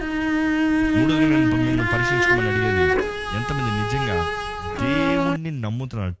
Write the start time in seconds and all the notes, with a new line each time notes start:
0.00 D#4
1.78 F4
2.37 F#4
2.99 G#4
4.77 C#4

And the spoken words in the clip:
మూడోదిగా నేను మిమ్మల్ని పరీక్షించుకోమని అడిగేది ఎంతమంది నిజంగా దేవుణ్ణి నమ్ముతున్నారు?